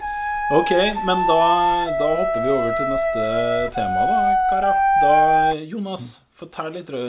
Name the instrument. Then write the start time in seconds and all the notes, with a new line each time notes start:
flute
0.00 G#5
0.94 A5
1.85 E5
3.72 F#5
4.61 G5